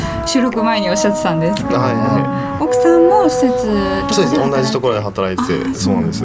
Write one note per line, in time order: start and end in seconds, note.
0.00 0.53 E4
0.55 1.60 D#4
1.60 2.62 C#4
2.62 3.67 B3
3.70 4.75 C#4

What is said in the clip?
収録前におっしゃってたんですけど、はいはい、奥さんも施設とかで同じところで働いてそうなんです。